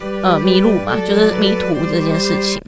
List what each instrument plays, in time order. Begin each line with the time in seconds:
0.00 cello G3, viola G4, violin B4 D5
0.85 cello F#3, violin A4, viola A4
1.31 violin B4
1.72 cello G3, viola G4, violin C5